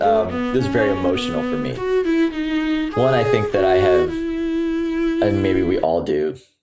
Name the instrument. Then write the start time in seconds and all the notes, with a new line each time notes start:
viola
0.00 A3
0.29 B3
0.58 C#4
1.13 B3
1.76 F#4
2.04 E4
2.31 D#4
2.92 G#4
3.53 F#4
4.08 E4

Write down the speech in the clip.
Um, it was very emotional for me. One, I think that I have, and maybe we all do,